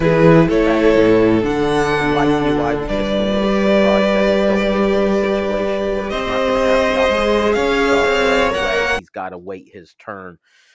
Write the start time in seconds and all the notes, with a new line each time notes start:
0.00 E3 E4 G#4 B4
0.47 A3 A4 C#5
0.96 A2
1.40 D3 D4 F#5
2.87 G3 B4 D5
3.39 G4
6.10 C4 C5 D#5
7.09 G#3 G#4
7.53 C#4 C#5 F5
8.05 C4
8.50 A#3 A#4 F#5